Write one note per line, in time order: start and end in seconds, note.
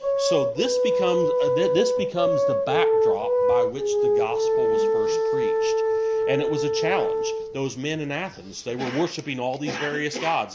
0.00 0.54 C#5
0.55 2.14 B4
2.14 2.66 C#5
2.66 3.19 A4
3.19 3.72 B4
3.76 4.28 G#4
4.28 7.63 A4